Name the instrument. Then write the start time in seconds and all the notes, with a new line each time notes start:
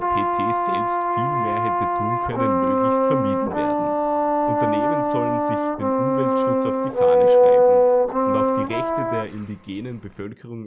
trombone
0.00 F4
2.35 C4
3.51 D4
5.77 C4
6.92 B3
8.11 C4
8.68 E4